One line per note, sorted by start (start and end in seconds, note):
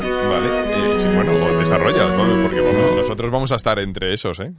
0.00 1.88 B3
0.00 0.33 B3
0.00 0.66 F#4
0.00 1.25 D#5
0.33 0.63 A#3
0.63 0.94 G#3
0.63 1.91 G#4
0.94 1.26 F#3
1.27 1.90 E3
1.27 2.51 C#5
1.88 2.51 F#3
1.88 2.49 A#3
1.88 2.21 F#4
2.21 2.53 E4
2.49 3.13 B2
2.49 3.12 F#3
2.49 3.16 D#4
2.49 3.14 B4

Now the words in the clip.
Vale, eh, sí, bueno, o desarrolla, ¿sabes? Porque vamos, no. nosotros vamos a estar entre esos, ¿eh?